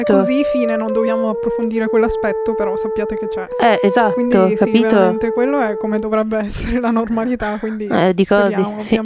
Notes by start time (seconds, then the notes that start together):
0.00 D5
0.85 C5
1.29 A#4
1.72 A4
3.48 B4
4.39 A4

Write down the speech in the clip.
è così, fine, non dobbiamo approfondire quell'aspetto, però sappiate che c'è. Eh, esatto, Quindi sì, capito? veramente quello è come dovrebbe essere la normalità, quindi Eh, dico, speriamo, di- sì, pian